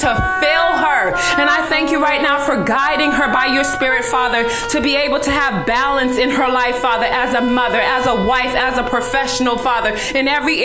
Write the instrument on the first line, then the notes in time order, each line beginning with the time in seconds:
oboe
0.00 F#4
1.11 F4
1.68 C#4
2.80 F#4
3.88 A#4
5.01 B4